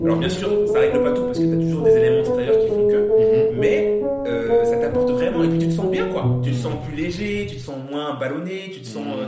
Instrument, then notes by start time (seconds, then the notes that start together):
tuba
0.00 E3
0.22 F#3
0.44 G#3
0.67 A3
0.91 B3
1.35 E3
1.80 A3
2.26 B3
2.46 A3
2.68 G#3
3.08 A3
3.57 G#3
4.00 C#4
4.47 A#3
4.92 B3
5.34 E3
5.80 F#3
6.22 B2